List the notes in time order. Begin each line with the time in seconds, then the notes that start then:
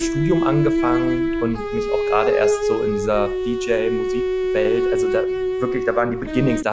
0.00 E4
1.54 G#4
3.13 F#4
6.26 D#4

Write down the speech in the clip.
Studium angefangen und mich auch gerade erst so in dieser DJ-Musikwelt, also da wirklich, da waren die Beginnings, da